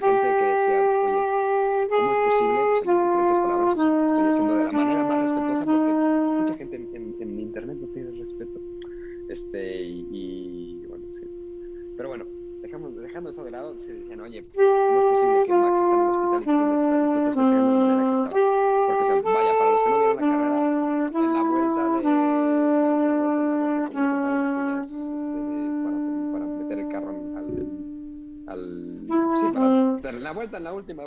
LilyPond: \new Staff \with { instrumentName = "saxophone" } { \time 4/4 \tempo 4 = 64 g'2 gis'4 f'4 | dis'4 d'4 dis'4 f'4~ | f'1~ | f'2.~ f'8 g'8~ |
g'8 f'4 d'4 c'4 g'8~ | g'8 a'4 d'4 e'4 d'8~ | d'4. cis'4 d'4.~ | d'2. e'8 c'8 | }